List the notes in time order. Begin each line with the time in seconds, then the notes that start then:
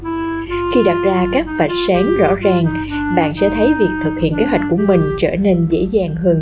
0.00 E4
0.46 F4
1.42 D#4
1.66 F4
1.91 G4
2.39 F4
2.62 D#4
2.86 D4
3.33 D#4
4.28 D4
4.74 G4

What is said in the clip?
Khi đặt ra các vạch sáng rõ ràng, bạn sẽ thấy việc thực hiện kế hoạch của mình trở nên dễ dàng hơn